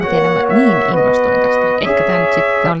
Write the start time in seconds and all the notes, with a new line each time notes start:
0.00 F#4 C#5 F#5
0.06 A#3
0.49 E5
0.92 B3 B4 D#5
1.83 C#4 G#4 C#5 E5